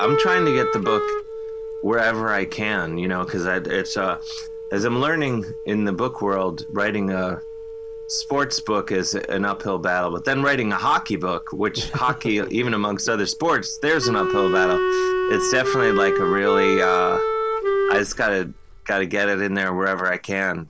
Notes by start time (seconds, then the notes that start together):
0.00 A4
0.82 G#4
1.21 A4
13.99 F#4
15.62 G4
16.42 A4
17.62 G4